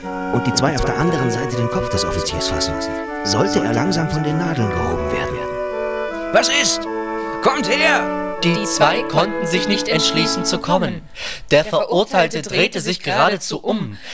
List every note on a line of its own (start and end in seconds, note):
0.00 0.75 F#3
0.00 0.76 C#4
0.00 0.75 A#4
0.00 1.51 F#5
0.75 1.51 A#3
0.75 1.90 F#4
0.75 1.51 C#5
1.51 2.27 B3
1.51 2.28 B4
1.51 2.27 D5
1.90 2.27 G4
2.27 3.05 C#4
2.27 2.65 F#4
2.27 4.56 A4
2.27 3.05 E5
2.68 3.06 E4
3.05 4.19 D4
3.05 4.93 F#5
4.19 4.57 C#4
4.19 4.55 E4
4.55 5.70 B3
4.55 6.07 F#4
4.55 4.94 D5
4.93 5.33 C#5
4.93 5.31 E5
5.33 6.84 B4
5.33 6.10 D5
5.70 6.08 A3
6.07 6.85 G#3
6.07 7.57 E4
6.07 6.84 E5
6.84 7.21 A3
6.84 9.11 A4
6.84 7.59 C#5
7.21 7.59 G#3
7.57 8.35 F#3
7.57 8.33 D4
7.57 8.35 D5
8.35 8.73 E3
8.35 9.51 E4
8.35 9.11 C#5
8.73 9.11 D3
9.11 9.87 E3
9.11 9.87 G#4
9.11 9.90 B4
9.51 9.89 D4
9.87 10.63 A2
9.87 10.65 C#4
9.87 10.64 E4
9.87 10.66 A4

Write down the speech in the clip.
und die zwei auf der anderen Seite den Kopf des Offiziers fassen, sollte er langsam von den Nadeln gehoben werden. Was ist? Kommt her! Die, zwei konnten sich nicht entschließen zu kommen. Der Verurteilte drehte sich geradezu um.